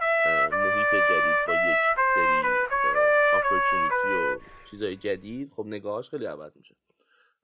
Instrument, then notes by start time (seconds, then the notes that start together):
trumpet
0.00 E5
0.51 D5
1.47 E5
1.97 C5
2.42 B4
2.70 C#5
2.94 D5
3.42 C#5
3.90 B4